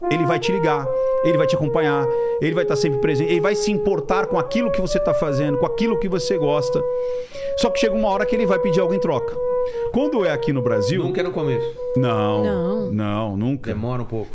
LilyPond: \new Staff \with { instrumentName = "horn" } { \time 4/4 \tempo 4 = 148 f'4 ais'4 c''2 | ais'2 gis'2~ | gis'2 a'8 b'8 cis''4 | d''4 cis''8 b'8 ais'4 b'4~ |
b'2 cis''2 | b'2~ b'8 ais'8 b'4 | ais'8 b'8 cis''8 ais'8 b'4 fis'4 | ais'4 b'2. | }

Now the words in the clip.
Ele vai te ligar, ele vai te acompanhar, ele vai estar sempre presente, ele vai se importar com aquilo que você está fazendo, com aquilo que você gosta. Só que chega uma hora que ele vai pedir algo em troca. Quando é aqui no Brasil. Nunca é no começo. Não, Não. não, nunca. Demora um pouco.